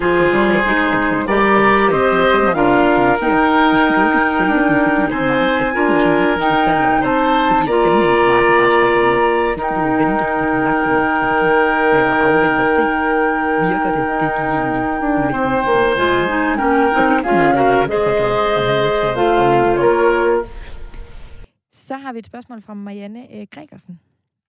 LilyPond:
<<
  \new Staff \with { instrumentName = "flute" } { \time 4/4 \tempo 4 = 94 c''2 ais'4 dis''4 | f''4 g''2. | gis''2 g''4 a''4 | ais''2. g''4~ |
g''1~ | g''1~ | g''4 gis''4 g''4 f''4 | dis''2 f''4 cis''4 | }
  \new Staff \with { instrumentName = "oboe" } { \time 4/4 gis'2 d''4 c''4 | ais'1 | c''4 ais'2 c''4 | d''2. ais'4~ |
ais'1~ | ais'1 | c''2 ais'4 gis'8 ais'8 | c''2. ais'4 | }
  \new Staff \with { instrumentName = "clarinet" } { \time 4/4 f'4 dis'4 g'2 | f'4 dis'2.~ | dis'4 f'4 dis'2 | f'2. dis'4~ |
dis'1~ | dis'1~ | dis'4 f'8 dis'8 cis'8 dis'8 f'8 fis'8 | gis'2 f'2 | }
  \new Staff \with { instrumentName = "bassoon" } { \time 4/4 f8 g8 gis4 g4 c'4 | d'4 dis'2 d'4 | c'4 d'4 dis'4 c'4 | ais2. dis'4~ |
dis'4 dis2.~ | dis2 dis'4. d'8 | c'8 ais8 gis4 ais8 c'8 cis'4 | gis2 a4 ais4 | }
>>